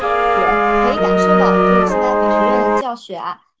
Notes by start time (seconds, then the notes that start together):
0.00 A#3 G#4 D5 F5
0.50 G#3
0.92 A#4 D#5
0.99 F#3
1.41 D5
1.87 G#3 D#4 G#4 C5